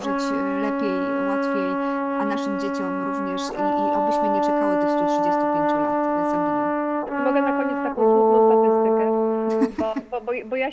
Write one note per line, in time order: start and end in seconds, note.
0.00 3.53 C#4
3.53 7.06 D4
7.07 7.95 C#4
7.95 9.72 A3